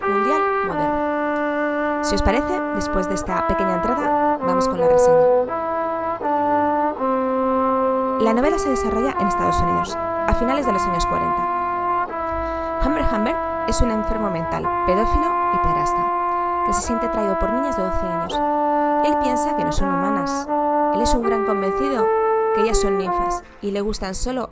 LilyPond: \new Staff \with { instrumentName = "trombone" } { \time 4/4 \tempo 4 = 82 g'4 d'2.~ | d'8 e'4 d'8 c'8 b4 e'8~ | e'8 d'4 c'2 g'8~ | g'8 f'4 e'4 f'4.~ |
f'8 e'2.~ e'8 | f'2. e'4~ | e'4 d'2 cis'4 | d'4 g'4 a'4 g'8 f'8 | }